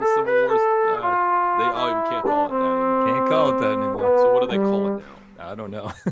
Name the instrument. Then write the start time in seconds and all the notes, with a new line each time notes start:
trombone
0.00 A4
0.26 B4
0.49 A4
1.02 F4
1.75 E4
2.26 D4
2.49 C4
3.99 B3
4.50 G3